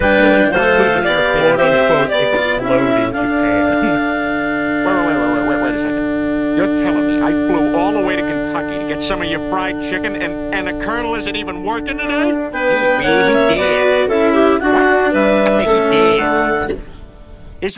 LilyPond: <<
  \new Staff \with { instrumentName = "clarinet" } { \time 4/4 \tempo 4 = 115 g''4 f''2 e''4 | d''4 e''4 f''2~ | f''2. fis''4~ | fis''1~ |
fis''1~ | fis''1 | g''4 fis''8 e''8 d''4 e''4 | fis''4 e''2 fis''4 | }
  \new Staff \with { instrumentName = "clarinet" } { \time 4/4 b'4 c''4 d''4 c''4 | d''4 a'2.~ | a'1~ | a'1~ |
a'1~ | a'1 | b'4 cis''4 b'4 a'8 g'8 | fis'4 b'4 a'2 | }
  \new Staff \with { instrumentName = "cello" } { \time 4/4 d'4 a'4 g'2~ | g'8 f'8 e'4 d'2~ | d'1~ | d'1~ |
d'1~ | d'1~ | d'4 cis'4 fis'4 e'4 | d'2 cis'4 a4 | }
  \new Staff \with { instrumentName = "bassoon" } { \time 4/4 g4 a4 b4 c'4 | b4 cis'4 d'2 | d1~ | d1~ |
d1~ | d2. d'4 | b4 ais4 b4 cis'4 | d'4 g4 a4 d4 | }
>>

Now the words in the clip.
feelings Or which could nuclear quote physicist. unquote explode in Japan. Wait, wait, wait, wait, wait, wait, wait a second. You're telling me I flew all the way to Kentucky to get some of your fried chicken and, and the colonel isn't even working today? He ain't we, he dead. What? I say he dead. Is